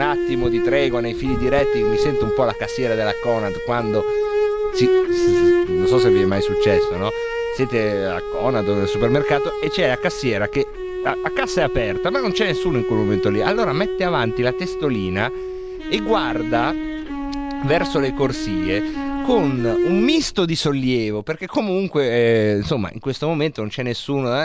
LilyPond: \new Staff \with { instrumentName = "viola" } { \time 4/4 \tempo 4 = 95 f'2 gis'2 | ais'2 gis'4. fis'8 | f'4 fis'4 gis'4 ais'4 | gis'1~ |
gis'4 fis'2.~ | fis'1~ | fis'4 dis'2 cis'4~ | cis'4 dis'4 cis'4 f'4 | }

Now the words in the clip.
attimo di tregua nei fili diretti, mi sento un po' la cassiera della Conad quando si, non so se vi è mai successo, no? Siete a Conad o nel supermercato e c'è la cassiera che a, a cassa è aperta, ma non c'è nessuno in quel momento lì. Allora mette avanti la testolina e guarda verso le corsie con un misto di sollievo, perché comunque, eh, insomma, in questo momento non c'è nessuno,